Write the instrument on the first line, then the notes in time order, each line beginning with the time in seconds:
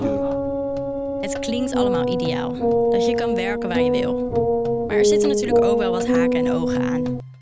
tuba
0.00 C#4
1.73 B3
2.60 A#3
3.73 B3
4.31 A#3
4.89 G#3
5.49 A#3
6.06 B3